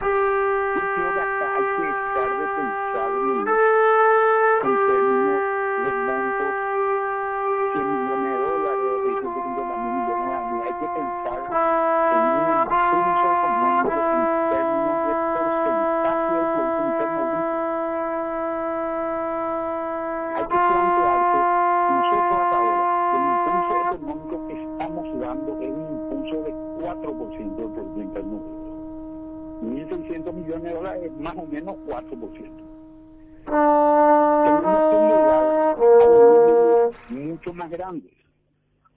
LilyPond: \new Staff \with { instrumentName = "trombone" } { \time 4/4 \tempo 4 = 52 g'2. a'4 | g'1 | f'2 e'4 f'4 | e'1~ |
e'4.~ e'16 f'2~ f'16~ | f'8. dis'2.~ dis'16~ | dis'1~ | dis'4 d'4 dis'4 ais4 | }